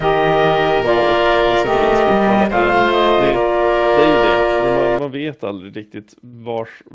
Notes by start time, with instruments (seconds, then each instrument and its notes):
0.00 cello D#3, saxophone G4, oboe A#4, clarinet D#5
0.82 cello A#3, saxophone F4, clarinet D5
1.64 cello A3, saxophone G4, clarinet D#5
2.09 cello G3
2.49 cello A3, saxophone F4, oboe C5, clarinet F5
2.92 clarinet D#5
3.33 cello A#3, oboe A#4, clarinet D5